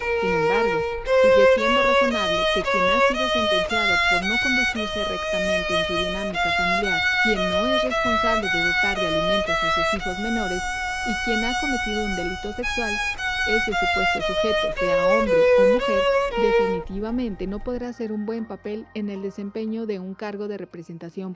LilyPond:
\new Staff \with { instrumentName = "violin" } { \time 4/4 \tempo 4 = 114 ais'2 c''4 cis''4 | dis''4 cis''4 dis''4 f''4 | fis''4 dis''2. | f''4 fis''4 dis''4 e''4 |
fis''4 dis''4 e''4 fis''4~ | fis''1 | gis''4 fis''4 f''4 dis''4 | cis''4 b'4 cis''4 ais'4 | }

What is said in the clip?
Sin embargo, Sigue siendo razonable que quien ha sido sentenciado por no conducirse rectamente en su dinámica familiar, quien no es responsable de dotar de alimentos a sus hijos menores y quien ha cometido un delito sexual, ese supuesto sujeto, sea hombre o mujer, definitivamente no podrá hacer un buen papel en el desempeño de un cargo de representación